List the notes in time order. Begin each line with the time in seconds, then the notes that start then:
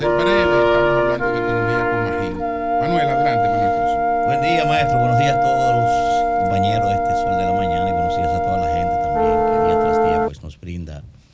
0.00 A#3 F4 A#4 D5
1.18 D4 F4 A#4
2.34 A#4 F5
9.13 A3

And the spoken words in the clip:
En breve estamos hablando de economía con Magín. Manuel, adelante, Manuel Cruz. Buen día, maestro. Buenos días a todos los compañeros de este Sol de la Mañana y buenos días a toda la gente también que día tras día pues nos brinda